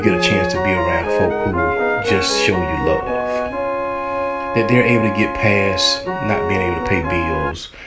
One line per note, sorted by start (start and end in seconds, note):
0.00 0.52 F3
0.00 0.50 G#4
0.00 0.54 G#5
0.06 1.04 C#5
0.52 1.02 F#3
0.52 0.75 F#4
0.52 1.02 A#5
0.75 1.00 F4
1.02 1.52 G#3
1.02 1.52 D#4
1.02 1.29 C5
1.02 1.27 G#5
1.29 1.54 A#4
1.29 1.54 F#5
1.52 1.79 C#4
1.52 1.77 F4
1.52 2.01 G#4
1.52 2.04 F5
1.78 2.04 B3
1.78 2.03 D#4
2.01 2.28 A#3
2.01 2.51 C#4
2.01 2.26 A#4
2.01 2.28 F#5
2.26 2.53 G#3
2.26 2.51 B4
2.26 2.51 G#5
2.51 3.03 F#3
2.51 3.51 F#4
2.51 2.79 C#5
2.51 3.01 A#5
2.79 3.04 A#4
3.05 3.49 B3
3.05 3.54 D#5
3.05 6.05 G#5
3.49 5.99 C#4
3.49 6.01 F4
3.49 7.29 C#5
6.05 6.29 F#3
6.05 7.03 F#4
6.05 7.03 A#5
6.29 6.52 G#3
6.52 6.77 A#3
6.79 7.04 B3
7.03 7.52 C#4
7.03 7.52 F4
7.03 7.52 G#5
7.29 7.52 B4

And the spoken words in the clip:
get a chance to be around folk who just show you love? That they're able to get past not being able to pay bills,